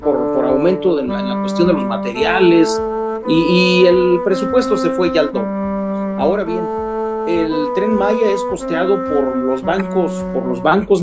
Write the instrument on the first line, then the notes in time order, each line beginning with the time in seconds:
bassoon
0.01 D3
1.07 G3
2.13 A3
3.21 B3
4.28 C4
5.33 G3
6.45 A3
7.48 B3
8.58 C4
9.62 F#3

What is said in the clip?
por, por aumento en la cuestión de los materiales y, el presupuesto se fue ya al doble. Ahora bien, el tren Maya es costeado por los bancos, por los bancos